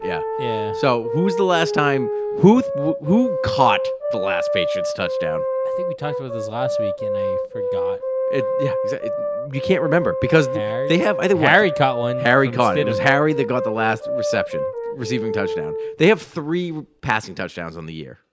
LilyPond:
\new Staff \with { instrumentName = "horn" } { \time 4/4 \tempo 4 = 120 a'2 ais'4 gis'4~ | gis'4 cis''4 c''2 | d''2 c''2 | b'8 cis''8 d''4 c''4 b'4 |
c''2 d''4 c''4~ | c''2. d''4~ | d''4 c''4. ais'8 c''8 a'8 | d''4 c''8 ais'8 a'2 | }